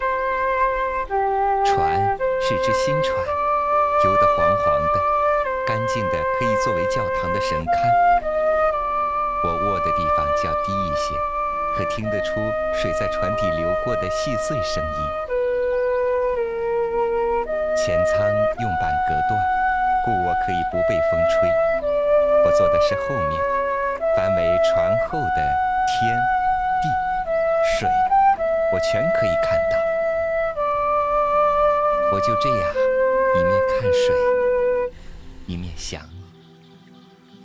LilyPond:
\new Staff \with { instrumentName = "flute" } { \time 4/4 \tempo 4 = 55 c''4 g'4 c''4 d''4~ | d''4 c''2 f''8 dis''8 | d''2. dis''4~ | dis''2 b'4 ais'4 |
dis''4 fis''2 e''4 | d''4 cis''4 e''4 fis''4~ | fis''4 e''8 fis''16 g''16 e''2 | d''2 c''4 b'4 | }